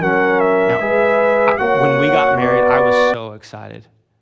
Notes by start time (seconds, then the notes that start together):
0.00 F#3 C#4 A#4 F#5
0.39 E5
0.79 G#3 G#4 B4
1.57 A#3 F#4 C#5 F#5
2.37 B3 B4 D5